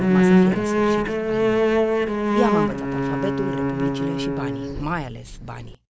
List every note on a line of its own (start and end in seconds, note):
0.00 0.51 F#3
0.54 1.05 G#3
1.07 2.07 A3
2.07 2.71 G#3
2.71 4.74 C#3